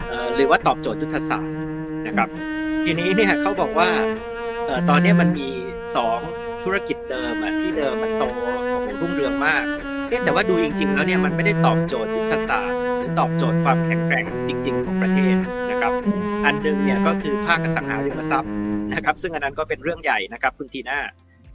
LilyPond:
\new Staff \with { instrumentName = "cello" } { \time 4/4 \tempo 4 = 101 ais4 dis2. | dis'4 d'4 a4 ais4 | f4 ais2. | dis'4 a4 b4 cis'4 |
d'8 cis'8 b8 a8 g8 fis8 e4 | a4 b4 e2 | b,4 fis4 b4 gis4 | g4 gis8 e8 cis8 dis8 gis,4 | }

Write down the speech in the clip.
หรือว่าตอบโจทย์ยุทธศาสตร์นะครับทีนี้เนี่ยเขาบอกว่าเอ่อตอนนี้มันมีสองธุรกิจเดิมอะที่เดิมมันโตโอ้โหรุ่งเรืองมากเอ๊แต่ว่าดูจริง ๆ แล้วเนี่ยมันไม่ได้ตอบโจทย์ยุทธศาสตร์ หรือตอบโจทย์ความแข็งแกร่งจริง ๆ ของประเทศนะครับอันนึงเนี่ยก็คือภาคอสังหาริมทรัพย์นะครับ ซึ่งอันนั้นก็เป็นเรื่องใหญ่นะครับคุณทีน่า